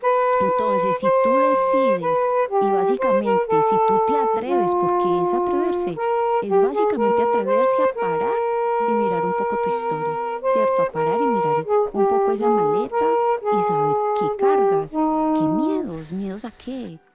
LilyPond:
\new Staff \with { instrumentName = "saxophone" } { \time 4/4 \tempo 4 = 121 b'2 c''2 | b'4 g'4 c''8 ais'8 a'4~ | a'4 f'2. | ais'4 g'8 gis'8 ais'4 c''4 |
ais'1~ | ais'4 c''4 ais'4. gis'8 | g'4 gis'4 ais'4 gis'4~ | gis'4 g'4 dis'2 | }